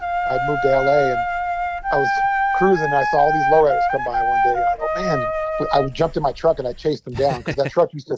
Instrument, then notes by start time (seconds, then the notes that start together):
flute
0.00 F5
1.82 G5
2.73 G#5
3.17 G5
3.67 F5
3.89 G5
3.96 G#5
4.12 G5
4.54 F5
4.77 D#5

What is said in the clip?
I'd moved to LA and I was cruising and I saw all these lowriders come by one day and I go, man, I jumped in my truck and I chased them down because that truck used to